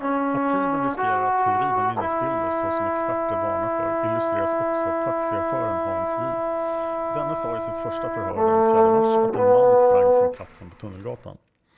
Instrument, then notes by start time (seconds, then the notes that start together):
trombone
0.00 C#4
0.97 F#4
1.99 E4
8.35 A3
9.34 B3